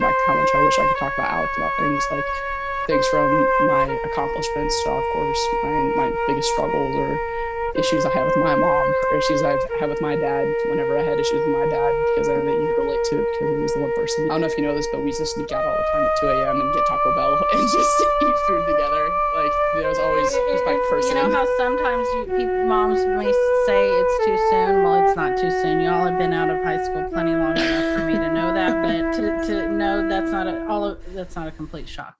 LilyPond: \new Staff \with { instrumentName = "flute" } { \time 4/4 \tempo 4 = 62 c''4 cis''2 c''4 | ais'1 | c''2 ais'2~ | ais'1 |
dis''4 d''2.~ | d''8 c''8 b'2 fis'4 | b'4 a'8 g'8 fis'2 | e'1 | }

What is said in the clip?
back to how much I wish I could talk about Alex about things like things from my accomplishments to of course my my biggest struggles or issues I have with my mom or issues I've had with my dad whenever I had issues with my dad because I know that you would relate to it because he was the one person. I don't know if you know this, but we used to sneak out all the time at 2 a.m. and get Taco Bell and just eat food together. Like there was always it, my person. You know how sometimes you people moms may say it's too soon. Well, it's not too soon. You all have been out of high school plenty long enough for me to know that, but to to know that's not a all of that's not a complete shock